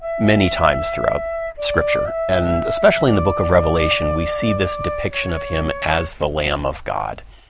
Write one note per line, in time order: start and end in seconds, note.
0.00 1.53 E5
1.57 2.05 D5
2.05 3.06 E5
3.06 5.10 D5
5.10 6.12 C#5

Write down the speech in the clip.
many times throughout Scripture. And especially in the book of Revelation, we see this depiction of him as the Lamb of God.